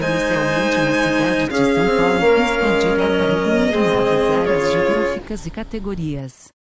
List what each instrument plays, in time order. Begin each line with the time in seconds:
0.00 bassoon G#3, cello D#4, clarinet C5, violin G#5
1.49 bassoon C#4, cello C#4, clarinet G#4, violin F5
1.85 bassoon C4
2.20 bassoon A#3, clarinet A#4
2.62 bassoon G#3
2.97 bassoon F#3, violin D#5
3.69 bassoon G#3, cello C4, clarinet G#4
4.43 bassoon C#3, cello F4, violin C#5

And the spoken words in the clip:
inicialmente na cidade de São Paulo e expandirá para incluir novas áreas geográficas e categorias.